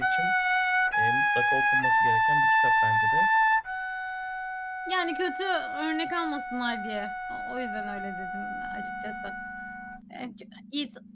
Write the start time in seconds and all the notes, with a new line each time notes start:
0.00 F#5
0.91 G#5
1.82 A5
3.63 F#5